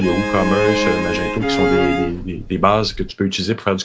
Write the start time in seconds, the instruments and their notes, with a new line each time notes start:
0.00 cello G#3, viola D#4, violin C5 G#5
1.39 cello C#3, viola C#4, violin G#4 F5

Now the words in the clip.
Yahoo Commerce, euh, Magento, qui sont des, bases que tu peux utiliser pour faire du